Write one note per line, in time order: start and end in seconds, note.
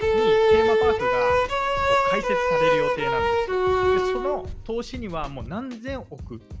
0.00 0.99 A4
0.99 1.48 B4
1.49 2.23 C#5
2.23 2.97 B4
2.98 3.47 A#4
3.47 4.46 F#4